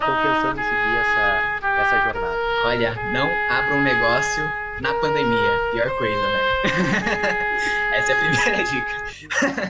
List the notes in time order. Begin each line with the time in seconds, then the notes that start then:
0.00 D#4
0.56 G#4
1.61 G4
2.13 A#4
2.95 G#4
4.83 A#4
5.86 C5
7.00 G#4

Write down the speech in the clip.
estão pensando em seguir essa, essa jornada? Olha, não abra um negócio na pandemia. Pior coisa, velho. essa é a primeira dica.